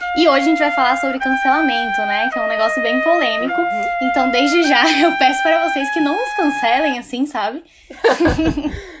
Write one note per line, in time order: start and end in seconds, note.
0.00 1.15 F5
1.20 2.31 G5
2.31 3.47 D#5
3.48 4.63 F5
4.63 5.78 G5
5.78 6.94 G#5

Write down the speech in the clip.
E hoje a gente vai falar sobre cancelamento, né? Que é um negócio bem polêmico. Então, desde já, eu peço para vocês que não nos cancelem assim, sabe?